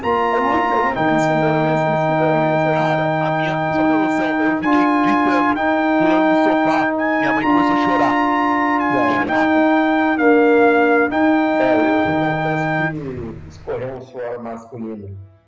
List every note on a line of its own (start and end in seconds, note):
0.00 0.95 A#3
0.00 0.94 F4
0.00 12.92 A#4
0.00 0.95 A#5
0.94 3.70 D#3
0.94 4.63 D#4
0.94 4.62 G5
3.70 4.62 D#4
4.62 5.55 D4
4.62 5.57 F4
4.62 5.54 G#5
5.55 7.40 D#4
5.55 7.41 D#4
5.55 6.93 G5
6.97 7.41 G#5
7.41 9.26 D4
7.41 9.26 F4
7.41 8.79 A#5
8.79 9.25 G#5
9.26 10.18 D#4
9.26 10.17 D#4
9.26 10.17 G5
10.17 11.09 A#3
10.17 11.11 D4
10.17 11.10 F5
11.09 12.94 D#4
11.09 12.03 D#4
11.09 12.95 G5
12.04 12.97 D#3